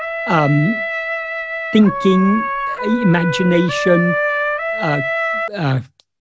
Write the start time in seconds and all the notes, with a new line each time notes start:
0.00 E5
1.85 C#5
2.77 B4
3.68 D5
4.58 E5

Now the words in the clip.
um, thinking, imagination, uh, uh,